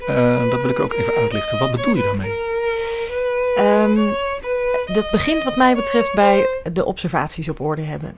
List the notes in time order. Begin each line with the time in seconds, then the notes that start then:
0.00 B4
0.89 A#4
1.31 D#5
1.77 C#5
1.95 B4
2.22 A#4
3.09 B4
3.96 C#5
4.43 B4
4.86 D#5
5.74 C#5
6.19 C5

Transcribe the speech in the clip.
Dat wil ik ook even uitlichten. Wat bedoel je daarmee? Um, dat begint wat mij betreft bij de observaties op orde hebben.